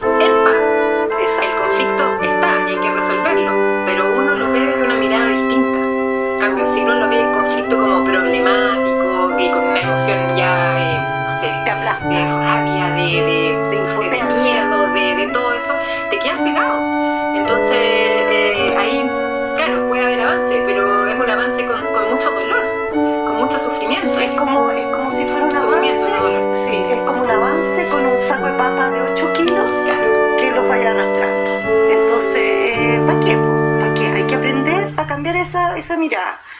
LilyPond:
<<
  \new Staff \with { instrumentName = "trumpet" } { \time 4/4 \tempo 4 = 55 a'8 b'8 c''4 d''8 c''8 b'4 | e''2 d''4 e''4~ | e''8 f''8 g''2 fis''4 | e''4 d''4 e''4 fis''4 |
e''4 fis''4 d''2 | e''4 fis''2.~ | fis''4 e''4 fis''8 e''8 d''4 | e''2 d''2 | }
  \new Staff \with { instrumentName = "horn" } { \time 4/4 e'4 a'2 g'4~ | g'1 | c''8 b'8 c''4 a'2~ | a'1 |
b'4 cis''4 b'2 | a'2 cis''4 fis'4 | b'2 ais'4 fis'4 | b'4 a'8 g'8 fis'2 | }
  \new Staff \with { instrumentName = "trombone" } { \time 4/4 c'8 d'8 e'4 d'2 | c'2 d'4 c'8 b8 | c'8 d'8 e'2 d'4 | cis'4 d'4 e'4 d'4~ |
d'4 cis'4 fis'2 | e'4 d'4 cis'4 d'4~ | d'4 cis'8 b8 cis'4 d'4~ | d'4 cis'4 a2 | }
  \new Staff \with { instrumentName = "tuba" } { \time 4/4 a4. g8 fis4 g4 | c'2 b4 c'4~ | c'4 c4 cis4 d4 | a4 b4 cis'4 d'4 |
gis4 ais4 b2 | cis'4 d'8 cis'8 b8 ais8 b8 a8 | g8 fis8 g4 fis4 b8 a8 | g4 a4 d2 | }
>>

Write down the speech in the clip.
en paz, el conflicto está y hay que resolverlo, pero uno lo ve desde una mirada distinta. cambio, si uno lo ve el conflicto como problemático, que con una emoción ya, eh, no sé, eh, de rabia, de, de, miedo, de, todo eso, te quedas pegado. Entonces, eh, ahí, claro, puede haber avance, pero es un avance con, con mucho dolor con mucho sufrimiento. Es como, es como si fuera un avance. Sí, es como un avance con un saco de papas de 8 kilos que los vaya arrastrando. Entonces, eh, ¿para qué? ¿Para qué? Hay que aprender a cambiar esa, esa mirada.